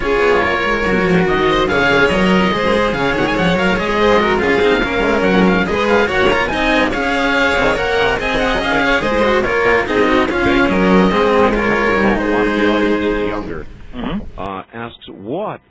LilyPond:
<<
  \new Staff \with { instrumentName = "oboe" } { \time 4/4 \tempo 4 = 143 cis''2. dis''4 | f''4 dis''2 f''8 fis''16 gis''16 | fis''8 f''8 dis''4. f''4.~ | f''8 fis''8 f''8 dis''8 f''8 fis''8 ais''8 gis''8~ |
gis''8 f''2 fis''4 gis''8 | fis''8 f''4 dis''4 cis''4 dis''8~ | dis''8 f''4 dis''2 cis''8~ | cis''4 c''2. | }
  \new Staff \with { instrumentName = "violin" } { \time 4/4 gis'4 ais'2~ ais'8 c''8 | cis''2 c''4 cis''4~ | cis''4. c''8 ais'8 gis'4 ais'8~ | ais'4. b'4 cis''4 dis''8~ |
dis''8 cis''2. dis''8~ | dis''4 cis''8 c''4 ais'4 gis'8 | fis'8 f'4 ais'4 gis'4 ais'8~ | ais'4 gis'2. | }
  \new Staff \with { instrumentName = "cello" } { \time 4/4 f'2 fis'2 | gis'4 ais'4 gis'2~ | gis'8 ais'8 gis'4 fis'8 f'8 dis'8 cis'8~ | cis'4. gis'4 fis'8 f'8 dis'8~ |
dis'8 gis'2 ais'4 gis'8~ | gis'2 fis'8 f'4 dis'8~ | dis'8 cis'2 c'4 f'8~ | f'8 dis'2.~ dis'8 | }
  \new Staff \with { instrumentName = "cello" } { \time 4/4 cis'8 b8 ais8 gis8 fis8 f8 dis4 | cis4 fis4 gis4 cis8 dis8 | f8 fis8 gis4. cis'8 c'8 ais8 | gis8 fis4 gis4 ais4 c'8~ |
c'8 cis'4. c'8 ais4 c'8~ | c'8 cis'4 gis4 ais4 c'8~ | c'8 cis'4 fis4 gis4.~ | gis8 g8 gis2. | }
>>